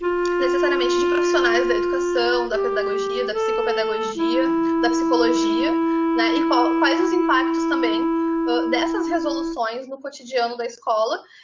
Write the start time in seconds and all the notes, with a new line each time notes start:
0.00 F4
2.49 G4
3.32 A4
4.15 E4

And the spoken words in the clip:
necessariamente de profissionais da educação, da pedagogia, da psicopedagogia, da psicologia, né? E qual, quais os impactos também dessas resoluções no cotidiano da escola